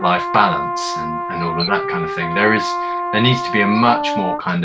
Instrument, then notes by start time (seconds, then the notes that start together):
trombone
0.00 F4
1.67 G4
2.20 F4
3.87 D4